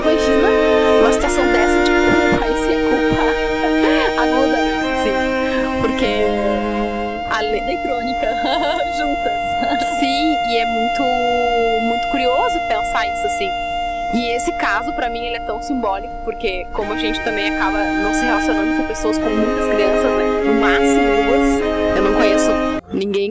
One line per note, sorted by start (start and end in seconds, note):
0.00 1.20 C4
0.00 1.22 D#4
0.00 1.21 A4
0.00 1.20 D#5
1.20 2.41 D4
1.20 2.41 F4
1.20 4.80 A#4
1.20 2.40 F5
2.40 4.80 D#4
2.40 7.20 D#4
2.40 6.00 G5
4.81 6.03 C4
4.81 7.21 C5
6.00 7.18 G#3
6.00 16.80 F5
7.18 16.78 A#3
7.18 16.80 D4
7.18 19.21 A#4
16.80 20.40 D#4
16.80 19.21 D#4
16.80 19.21 G5
19.21 20.40 C4
19.21 22.80 G#4
19.21 20.41 D#5
20.40 21.59 C#4
20.40 21.60 C#4
20.40 21.61 F5
21.59 22.79 C4
21.59 22.80 D#4
21.59 22.80 D#5